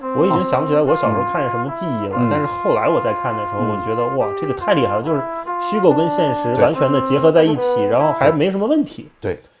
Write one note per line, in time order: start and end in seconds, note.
0.00 0.84 C4
0.87 1.67 F4
1.67 2.09 E4
2.12 4.19 F4
4.19 4.60 G4
4.60 5.02 F4
5.05 5.46 E4
5.46 5.87 F4
5.87 6.71 D4
6.73 7.33 C4
7.33 7.43 B3
7.43 7.54 A3
7.55 7.97 B3
7.97 8.39 E4